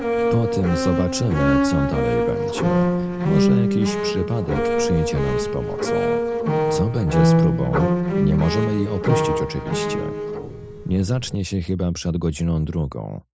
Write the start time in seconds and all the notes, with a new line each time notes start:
0.00 A#3
0.66 C4
1.33 C#4
1.92 A#3
2.62 F3
3.24 G3
3.85 G#3
4.54 A#3
5.16 G#3
5.84 A#3
6.47 D#3
7.10 E3
7.78 F3
8.08 G3
8.41 G#3
9.08 D#3
9.70 G#3